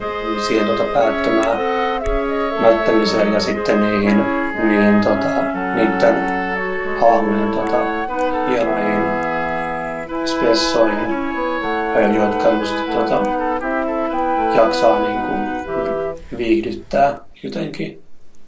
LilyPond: <<
  \new Staff \with { instrumentName = "flute" } { \time 4/4 \tempo 4 = 119 dis''2 e''4 fis''4 | e''8 dis''8 e''4 dis''2 | cis''4 dis''4 e''4 fis''4~ | fis''4 cis''2 fis''4~ |
fis''4 e''2. | gis''2. fis''4~ | fis''4 gis''8 fis''4. e''4 | g''4 fis''2 e''4 | }
  \new Staff \with { instrumentName = "oboe" } { \time 4/4 c''2 cis''4 dis''4 | cis''2. c''4 | gis'2. a'4~ | a'2. cis''4 |
b'8 a'8 gis'2. | b'2 cis''2 | b'2~ b'8 a'8 g'8 a'8 | b'1 | }
  \new Staff \with { instrumentName = "clarinet" } { \time 4/4 gis'2. a'4 | gis'4 a'2 gis'4 | e'4 dis'4 cis'2~ | cis'4 fis'4 e'2 |
dis'4 b2. | e'1 | dis'4 e'4 dis'4 e'4~ | e'2 dis'4 g'4 | }
  \new Staff \with { instrumentName = "bassoon" } { \time 4/4 gis2 cis'4 c'4 | cis'4 a4 fis4 gis4 | cis'4 gis4 cis4 fis4~ | fis4. gis8 a2 |
b4 e2. | e'4. dis'8 cis'8 b8 a4~ | a4 gis8 a8 b4 c'4 | b8 a8 b4 b,4 e4 | }
>>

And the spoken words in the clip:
siihen tota, päättämään mättämiseen ja sitten niihin, niihin tota, niiden hahmojen tota, hienoihin spessoihin, jotka just tota, jaksaa niin kuin, viihdyttää jotenkin.